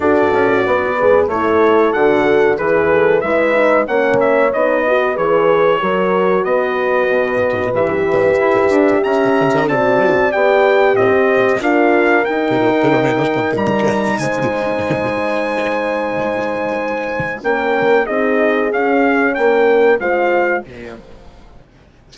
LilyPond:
<<
  \new Staff \with { instrumentName = "trumpet" } { \time 4/4 \tempo 4 = 93 d''2 cis''4 fis''4 | b'4 e''4 fis''8 e''8 dis''4 | cis''2 dis''2 | e''2 ais''4 a''4 |
g''4 dis''4 f''4 g''4~ | g''4 ais''4 gis''2~ | gis''2. g''4 | dis''4 f''4 g''4 f''4 | }
  \new Staff \with { instrumentName = "horn" } { \time 4/4 a'4 b'4 e'4 fis'4 | b'8 a'8 b'4 cis''4. b'8~ | b'4 ais'4 b'2~ | b'2 e''4 d''4~ |
d''4 c''4 ais'2~ | ais'2 c''2~ | c''2. ais'4 | gis'2 ais'4 c''4 | }
  \new Staff \with { instrumentName = "horn" } { \time 4/4 fis'4. gis'8 a'2 | gis'4 e'8 dis'8 cis'4 dis'8 fis'8 | gis'4 fis'2. | g'2. fis'4 |
g'2 f'4 dis'4~ | dis'1~ | dis'2. cis'4 | dis'4 cis'2 f'4 | }
  \new Staff \with { instrumentName = "bassoon" } { \time 4/4 d'8 cis'8 b4 a4 d4 | e4 gis4 ais4 b4 | e4 fis4 b4 b,4 | e4 e'8 d'8 cis'4 c'4 |
b4 c'4 d'4 dis'4~ | dis'4 g4 gis2~ | gis2. ais4 | c'4 cis'4 ais4 gis4 | }
>>